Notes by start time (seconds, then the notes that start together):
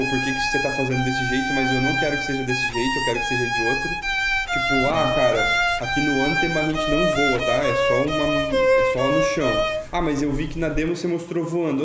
0.00 G#5
0.91 G5
2.48 G#5
2.73 A#5
3.14 G#5
4.01 G5
4.47 F5
4.94 D#5
5.35 F5
5.83 G5
6.74 D#5
7.15 F5
7.39 D#5
7.62 C#5
8.07 D#5
8.51 C5
8.97 C#5
9.40 D#5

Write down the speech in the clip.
ou por que, que você tá fazendo desse jeito, mas eu não quero que seja desse jeito, eu quero que seja de outro. Tipo, ah, cara, aqui no Anthem a gente não voa, tá? É só uma. É só no chão. Ah, mas eu vi que na demo você mostrou voando.